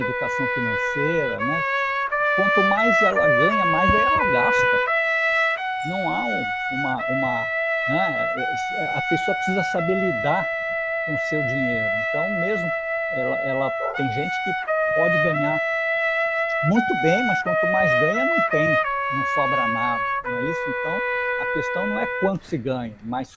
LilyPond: \new Staff \with { instrumentName = "trumpet" } { \time 4/4 \tempo 4 = 86 b'2 cis''4 d''4 | e''8 d''8 cis''4 b'4 e''4 | fis''2 e''2 | fis''2 e''2~ |
e''1 | fis''4 dis''4 e''2 | fis''4 dis''4 e''8 dis''8 cis''4~ | cis''4 b'2. | }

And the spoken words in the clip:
educação financeira, né, quanto mais ela ganha, mais ela gasta. Não há um, uma, uma né? A pessoa precisa saber lidar com o seu dinheiro. Então, mesmo ela, ela tem gente que pode ganhar muito bem, mas quanto mais ganha, não tem, não sobra nada, não é isso? Então, a questão não é quanto se ganha, mas